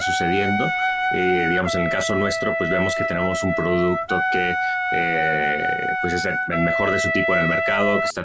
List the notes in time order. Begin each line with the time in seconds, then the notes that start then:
0.00 F#5
1.64 E5
4.08 F#5
6.51 E5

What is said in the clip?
sucediendo, eh, digamos en el caso nuestro, pues vemos que tenemos un producto que eh, pues es el mejor de su tipo en el mercado, que está